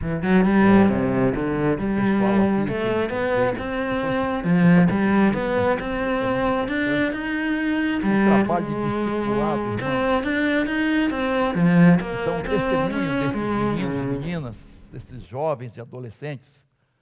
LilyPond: \new Staff \with { instrumentName = "cello" } { \time 4/4 \tempo 4 = 135 e8 fis8 g4 c4 d4 | g2 a4 b4 | c'2 f4 g4 | b4 c'2 d'4 |
dis'2 g4 gis4~ | gis2 c'4 d'4 | dis'4 c'4 f4 ais4 | c'4 cis'4 gis4 cis4 | }